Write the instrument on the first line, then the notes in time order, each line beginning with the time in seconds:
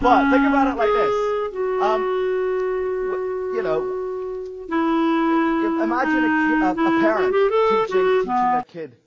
clarinet
0.01 C#4
0.76 G#4
1.51 F#4
4.68 E4
6.00 D#4
6.74 E4
7.13 F#4
7.31 G4
7.50 A4
7.88 F#4
8.24 B3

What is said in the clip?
but think about it like this. Um, you know, imagine a, parent teaching, teaching their kid